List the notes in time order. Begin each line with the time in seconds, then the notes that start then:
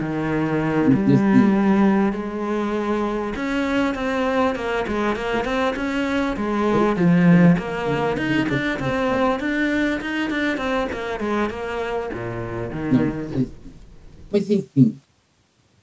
0.00 D#3
0.93 G3
2.12 G#3
3.35 C#4
3.94 C4
4.55 A#3
4.87 G#3
5.15 A#3
5.44 C4
5.75 C#4
6.36 G#3
6.96 F3
7.58 A#3
8.17 D#4
8.48 D4
8.79 C4
9.40 D4
10.01 D#4
10.30 D4
10.57 C4
10.92 A#3
11.20 G#3
11.49 A#3
12.13 A#2
12.70 D#3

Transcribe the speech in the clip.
vamos dizer assim, eu usei o supermercado, mas não vou usar o supermercado não. Não, não vou usar isso. Mas enfim,